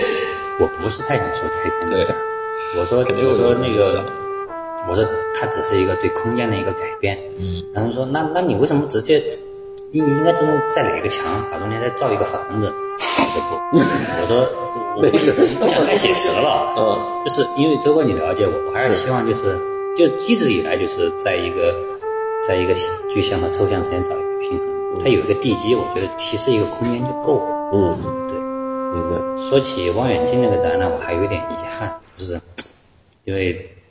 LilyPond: \new Staff \with { instrumentName = "trombone" } { \time 4/4 \tempo 4 = 60 g'4 a'2 g'4~ | g'8 e'8 a'2 g'4~ | g'2 a'4 g'4~ | g'4 f'4 e'8 f'8 g'8 e'8 |
f'2 g'2~ | g'2 a'4 g'4~ | g'4. f'8 e'4 d'4 | c'2 b4 e'4 | }